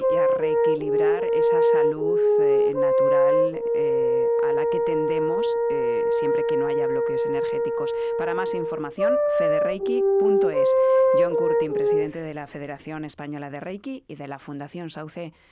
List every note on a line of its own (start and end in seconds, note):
0.00 0.39 C5
0.39 0.78 A#4
0.80 1.17 G#4
1.17 1.95 A#4
1.97 2.73 G#4
2.73 3.51 C5
3.52 8.98 A#4
8.98 9.75 D5
9.78 10.52 G4
10.52 11.30 C5
11.30 11.69 A#4
11.69 12.08 G#4